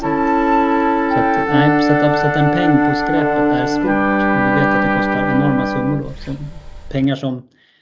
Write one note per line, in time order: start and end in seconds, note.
0.00 1.46 C#4
0.00 1.46 E4
0.00 3.85 A4
0.00 1.09 A5
1.09 1.45 G5
1.45 6.04 D4
1.45 3.11 D4
1.45 3.81 F#5
3.11 3.84 D3
3.81 6.04 G3
3.81 6.04 G4
3.81 6.00 B4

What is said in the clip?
sätt. Så att nej, sätta, sätta en peng på skräpet är svårt, men vi vet att det kostar enorma summor då. Som pengar som